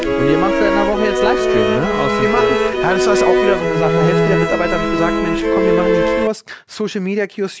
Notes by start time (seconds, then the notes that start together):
0.00 C#4 E4 G#4 C#5
0.46 A#4
0.91 B3 F#4 B4 D#5
1.38 A3
1.81 G#3 G#4 E5
2.27 A3
2.72 B3 F#4 D#5
3.59 E3 G#4 E5
4.49 G#3 E4
5.40 A3 A4 C5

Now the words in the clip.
Und ihr macht seit einer Woche jetzt Livestream, ne? Aus dem Wir machen, Kiosk. ja, das ist auch wieder so eine Sache. Hälfte der Mitarbeiter habe ich gesagt, Mensch, komm, wir machen den Kiosk, Social Media Kiosk,